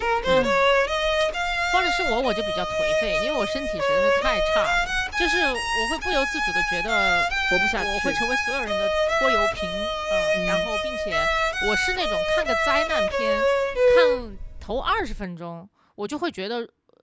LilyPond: \new Staff \with { instrumentName = "violin" } { \time 4/4 \tempo 4 = 135 ais'8 c''8 cis''4 dis''4 f''4~ | f''4 dis''2.~ | dis''8 cis''4 dis''4 f''8 fis''8 gis''8~ | gis''8 ais''4 gis''2 f''8~ |
f''8 g''4 gis''2 dis''8~ | dis''8 e''4 dis''2~ dis''8~ | dis''4 e''4 fis''4 dis''4 | e''4 dis''8 cis''4. b'4 | }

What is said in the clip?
嗯，换了是我，我就比较颓废，因为我身体实在是太差了，就是我会不由自主的觉得活不下去，我会成为所有人的拖油瓶啊。然后，并且我是那种看个灾难片看。头二十分钟，我就会觉得